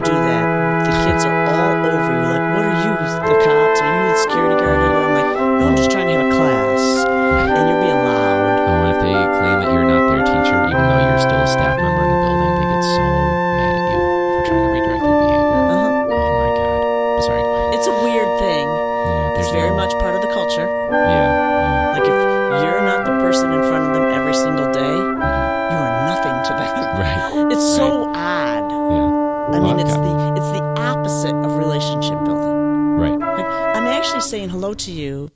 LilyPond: <<
  \new Staff \with { instrumentName = "trumpet" } { \time 4/4 \tempo 4 = 56 b'2. c''4 | d''4 e''4. f''8 g''4~ | g''8 f''8 e''8 f''8 g''4 a''4~ | a''2. ais''4~ |
ais''2.~ ais''8 g''8~ | g''4 f''8 e''2 g''8~ | g''4. fis''2~ fis''8~ | fis''2. e''4 | }
  \new Staff \with { instrumentName = "horn" } { \time 4/4 gis'2. a'4 | g'1~ | g'2 c''2~ | c''2 d''2~ |
d''1~ | d''8 b'4 c''2 a'8~ | a'1~ | a'1 | }
  \new Staff \with { instrumentName = "trombone" } { \time 4/4 e'1 | d'4 c'2 d'4~ | d'4 c'8 d'8 e'4 f'4~ | f'1~ |
f'2.~ f'8 d'8~ | d'8 g'2. e'8~ | e'4. d'2~ d'8~ | d'2. e'4 | }
  \new Staff \with { instrumentName = "tuba" } { \time 4/4 e2. a4 | b4 c'2 b4~ | b4 c'4 c4 f4~ | f4 f'8 e'8 d'8 c'8 ais4~ |
ais2.~ ais8 b8~ | b8 g4 c'2 cis'8~ | cis'4. d'2 d8~ | d2 d'4 cis'4 | }
>>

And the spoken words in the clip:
do that, the kids are all over you. Like, what are you, the cops? Are you the security guard? Right. I'm like, no, I'm Oh. just trying to have a class, Right. and you're being loud. Oh, and if they claim that you're not their teacher, even though you're still a staff member in the building, they get so mad at you for trying to redirect their behavior. Uh-huh. Oh my god. But sorry, go ahead. It's a weird thing. yeah, It's there's very no- much part of the culture. Yeah, yeah. Like if you're not the person in front of them every single day, you are nothing to them. Mm-hmm. Right. It's so odd. Yeah. I Oh, mean, I've it's gotten- the it's the opposite of relationship building. right. Like I'm actually saying hello to you